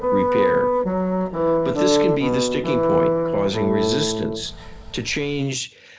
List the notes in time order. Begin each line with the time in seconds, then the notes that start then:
0.00 B3
0.84 F#3
1.32 E3
1.73 D3
2.18 B2
2.62 E3
3.51 A2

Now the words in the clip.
repair. But this can be the sticking point, causing resistance to change